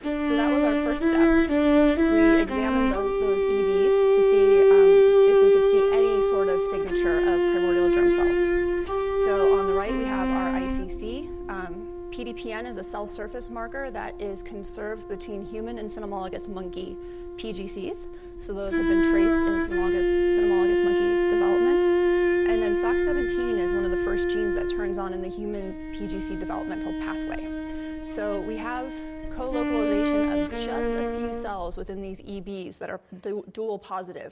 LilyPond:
\new Staff \with { instrumentName = "viola" } { \time 4/4 \tempo 4 = 61 d'4 e'8 d'8 e'8 c'8 g'4~ | g'2. f'4~ | f'4 g'4 c'4 f'4~ | f'1~ |
f'2. e'4 | f'1~ | f'2 dis'2~ | dis'2 d'4 ais4 | }